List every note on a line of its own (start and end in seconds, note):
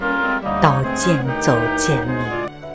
0.00 0.19 A#3
0.00 0.21 C#4
0.00 0.40 F4
0.00 0.42 A#4
0.21 0.40 G#3
0.21 0.41 C4
0.40 0.80 G3
0.40 0.82 A#3
0.40 0.83 D#4
0.40 0.63 D#5
0.63 0.82 C#5
0.80 1.22 G#3
0.80 1.00 C4
0.80 1.24 G#4
0.80 1.23 C5
1.00 1.21 C#4
1.22 2.04 D#3
1.22 2.27 D#4
1.22 2.06 G4
1.22 2.06 A#4
2.06 2.48 G#3
2.06 2.48 G#4
2.06 2.26 C5
2.27 2.48 F4
2.27 2.48 D5